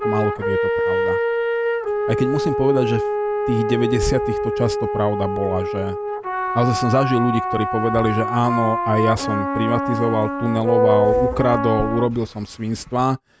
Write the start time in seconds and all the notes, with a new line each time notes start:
0.00 G#4
0.41 A#4
1.83 G#4
6.23 F#4
8.43 F4
9.18 C#4
10.62 B3
11.37 C#4